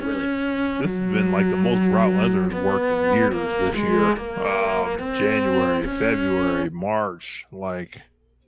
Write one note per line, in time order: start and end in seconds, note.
0.00 0.83 C#4
0.84 2.50 F#3
2.52 3.31 B3
3.31 3.73 A#3
3.75 4.16 G#3
4.16 4.99 A#3
4.99 5.82 C4
5.84 6.66 C#4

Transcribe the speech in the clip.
Really, this has been like the most Brock Lesnar has worked in years this year. Um, January, February, March, like